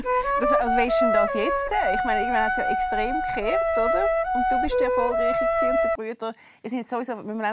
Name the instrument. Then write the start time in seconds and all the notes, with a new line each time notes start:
flute
0.04 B4
0.22 C#5
0.40 D5
0.64 F#5
0.87 E5
1.27 C#5
1.71 F#5
3.41 E5
4.23 F#5
4.69 B4
5.10 E5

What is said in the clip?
das, also, wie ist denn das jetzt? Ich meine, irgendwann hat es ja extrem gekehrt, oder? Und du bist der Erfolgreiche und der Brüder, ihr sind jetzt sowieso, wenn wir auch